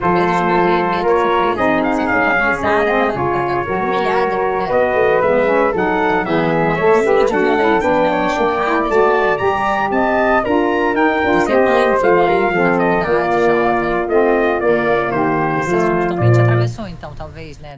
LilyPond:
<<
  \new Staff \with { instrumentName = "trumpet" } { \time 4/4 \tempo 4 = 115 c''2 cis''4 dis''8 f''16 fis''16 | f''4 dis''4 cis''2~ | cis''4 dis''4 e''4 fis''4 | e''2 fis''4 g''4~ |
g''4 a''4 ais''4 a''4 | ais''4 g''4 dis''4 f''4~ | f''8 dis''8 d''2 dis''4 | d''4 c''2 d''4 | }
  \new Staff \with { instrumentName = "flute" } { \time 4/4 a'2 ais'4 gis'4~ | gis'2. ais'4~ | ais'4 b'2 a'4 | gis'4 cis''8 b'8 a'4 b'8 cis''8 |
d''2. dis''4 | ais'2 c''4. ais'8 | a'4 f'2.~ | f'4 g'4 f'2 | }
  \new Staff \with { instrumentName = "saxophone" } { \time 4/4 f'2. dis'4~ | dis'8 cis'4 c'8 f'4 fis'4~ | fis'2 b8 cis'8 dis'4 | b4 a'8 g'8 fis'8 e'8 d'4~ |
d'8 e'8 fis'4 g'2 | f'4 dis'8 f'8 g'4 f'4 | c'4 ais2 c'4 | ais2 a4 f4 | }
  \new Staff \with { instrumentName = "tuba" } { \time 4/4 f2 ais4 c'4 | cis'4 gis4 cis4 fis4~ | fis4 b8 a8 gis4 fis4 | e4 a4 d'8 cis'8 b4 |
ais4 a4 g4 c'4 | d'4 dis'8 d'8 c'8 ais8 a8 g8 | f4 ais2 a4 | ais4 dis4 f4 ais,4 | }
>>